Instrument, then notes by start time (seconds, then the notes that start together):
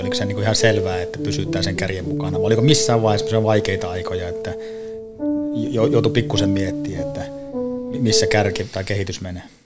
tuba
0.00 B3
0.58 A3
1.15 D3
1.45 E3
1.74 F#3
2.03 D3
2.32 A3
5.18 D4
5.77 D3
6.33 D4
6.95 C#4
7.52 B3
8.08 A3